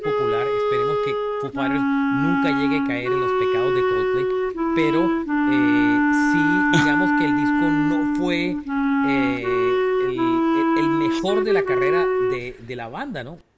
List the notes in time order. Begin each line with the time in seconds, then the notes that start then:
0.00 G#4
1.53 C#4
3.02 F#4
4.53 E4
5.25 D4
8.64 C#4
9.41 F#4
10.14 E4
11.25 F#4
11.45 G4
11.64 F#4